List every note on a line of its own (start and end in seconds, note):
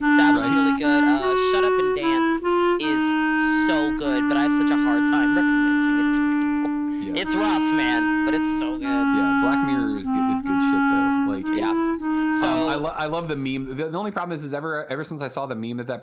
0.00 0.38 D4
0.38 0.78 C#4
0.79 1.19 D4
1.19 1.99 F#4
1.99 2.39 E4
2.41 2.79 F4
2.79 3.99 D#4
4.01 7.21 D4
7.22 8.80 D#4
8.80 10.00 C#4
10.01 10.41 C4
10.41 11.39 C#4
11.39 11.58 D#4
11.58 11.97 E4
11.97 12.77 D#4